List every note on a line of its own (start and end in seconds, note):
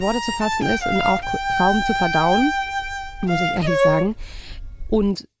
0.00 0.41 A#5
0.41 0.61 A5
0.61 0.81 G5
0.81 1.22 F5
1.22 3.27 G5
3.27 3.57 F5
3.61 4.07 C#5
3.61 3.66 D#5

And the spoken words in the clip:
Worte zu fassen ist und auch kaum zu verdauen, muss ich ehrlich sagen. Und